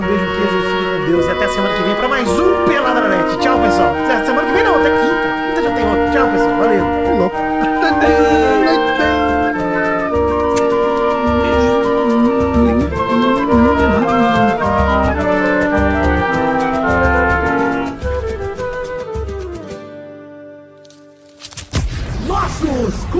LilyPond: <<
  \new Staff \with { instrumentName = "flute" } { \time 4/4 \tempo 4 = 107 cis''2 dis''2 | d''4 dis''4 f''4 g''4~ | g''2 f''2~ | f''4 g''2. |
f''4 dis''4 d''2~ | d''2. c''4 | d''8 dis''8 f''4 dis''4 d''8 c''8 | ais'2 a'4 ais'4 | }
  \new Staff \with { instrumentName = "oboe" } { \time 4/4 ais'2 b'2 | ais'1~ | ais'1~ | ais'2. c''4~ |
c''4 a'4 ais'2~ | ais'2. c''4 | ais'4 c''4 ais'4 a'4 | g'2 f'2 | }
  \new Staff \with { instrumentName = "clarinet" } { \time 4/4 fis'2. gis'4 | f'4 dis'4 f'4 dis'4~ | dis'2 d'2~ | d'4 dis'2. |
f'1~ | f'1~ | f'2 ais8 c'8 d'4~ | d'4 c'2 cis'4 | }
  \new Staff \with { instrumentName = "bassoon" } { \time 4/4 fis2 b4 gis4 | ais4 c'4 d'4 dis'4 | dis2 ais2~ | ais4 dis'4 d'4 c'8 ais8 |
a4 f4 ais2~ | ais2. a4 | ais4. a8 g4 fis4 | g8 f8 e4 f4 ais,4 | }
>>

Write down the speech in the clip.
Um beijo, um queijo e fique com Deus. E até a semana que vem pra mais um Peladranet. Tchau, pessoal. Semana que vem não, até quinta. Quinta já tem outro. Tchau, pessoal. Valeu. Ô, louco. Beijo.